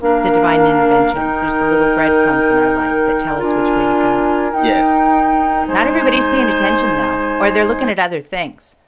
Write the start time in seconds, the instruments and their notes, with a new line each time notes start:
0.00 bassoon A#3, clarinet D4, oboe A#4, flute F5
1.14 bassoon D#3, clarinet D#4, flute G5
3.37 bassoon D4, clarinet F4, flute G#5
4.52 bassoon D#4, clarinet D#4, flute G5
5.67 bassoon G#3, oboe C5, flute G#5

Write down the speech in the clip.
the divine intervention. There's the little breadcrumbs in our life that tell us which way to go. Yes, Not everybody's paying attention though, or they're looking at other things.